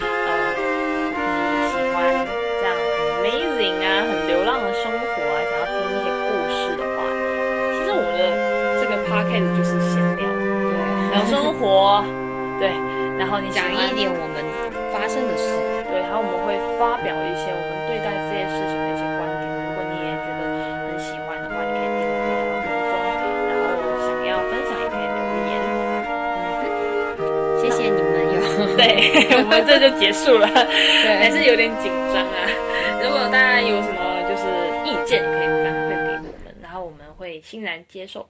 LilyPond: <<
  \new Staff \with { instrumentName = "trumpet" } { \time 4/4 \tempo 4 = 53 f''2. g''4 | f''4 g''4 dis''4 f''4 | d''2 c''2~ | c''4 f''2 g''4~ |
g''4 fis''2 f''4~ | f''4 dis''4 f''2 | dis''2 g''2~ | g''4 f''2 g''4 | }
  \new Staff \with { instrumentName = "violin" } { \time 4/4 c''4 ais'8 c''8 d''4 dis''4 | d''2 c''2~ | c''4 b'4 g'2~ | g'4 c''4 ais'2~ |
ais'2. b'4 | ais'8 gis'8 fis'4 b'4 ais'8 gis'8 | g'2 ais'2 | c''2 ais'2 | }
  \new Staff \with { instrumentName = "trombone" } { \time 4/4 gis'8 g'8 f'4 ais'2~ | ais'4 g'2 gis'4~ | gis'4 g'8 f'8 dis'2~ | dis'2 d'4 dis'4~ |
dis'1 | d'4 dis'2 d'4 | ais2 dis'2~ | dis'2 d'4 ais4 | }
  \new Staff \with { instrumentName = "cello" } { \time 4/4 f'8 dis'8 d'8 c'8 ais4 dis'4 | ais4 b4 c'4 gis4 | f4 g4 c2 | c'8 ais8 a4 ais4 dis4~ |
dis2. gis4 | ais8 b4 ais8 gis4 ais4 | dis2 dis'4 d'4 | c'8 ais8 gis4 ais4 dis4 | }
>>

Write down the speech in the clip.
呃，你喜欢这样很 amazing 啊，很流浪的生活啊，想要听一些故事的话呢，其实我们的 这个 podcast 就是闲聊，对，聊生活，对，然后你喜讲一点我们发生的事。对，然后我们会发表一些我们对待这些事情的一些观点。如果你也觉得很喜欢的话，你可以订阅，然后跟踪，然后想要分享也可以留言。嗯哼，谢谢你们哟。对我们这就结束了，对， 还是有点紧张啊。如果大家有什么就是意见，也可以反馈给我们，然后我们会欣然接受。